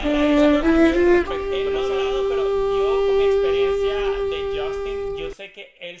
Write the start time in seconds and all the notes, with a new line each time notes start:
0.03 D4
0.62 E4
0.93 F4
1.26 G4